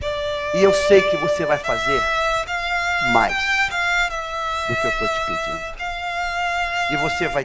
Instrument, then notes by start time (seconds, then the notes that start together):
violin
0.01 D5
1.63 E5
2.47 F5
3.28 G5
3.70 F5
4.10 E5
5.78 F5